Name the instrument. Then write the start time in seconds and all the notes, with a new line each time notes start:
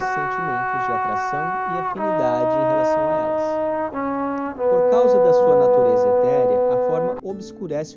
trombone
0.00 F#4
1.97 D#4
3.92 C#4
4.56 B3